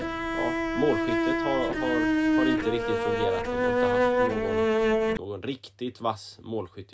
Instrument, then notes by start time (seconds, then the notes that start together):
cello
0.00 E4
1.73 D#4
2.61 A#3
3.45 B3
4.30 A3